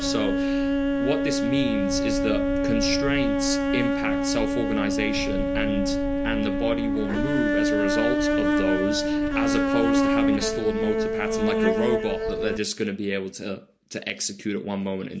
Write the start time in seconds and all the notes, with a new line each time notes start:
0.00 C#4
7.14 D4
9.31 C#4
10.39 A3